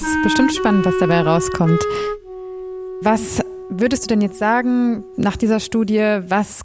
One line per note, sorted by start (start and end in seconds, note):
0.01 0.53 D#4
0.53 1.61 F#4
1.63 2.16 G#4
2.16 6.48 F#4